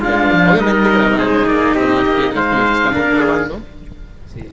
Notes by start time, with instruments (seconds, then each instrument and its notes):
0.00 cello G#3 D4, trumpet F4, oboe F5
0.32 cello F3
0.56 cello G3 D#4, trumpet A#4, oboe D#5
1.18 cello G#3, trumpet G#4, oboe C5
1.45 cello A#3, oboe D5
1.74 cello C4, trumpet G4, oboe D#5
2.05 cello A#3
2.33 cello G#3, trumpet C5, oboe F5
2.90 cello A#3 D4, trumpet A#4
3.19 trumpet G#4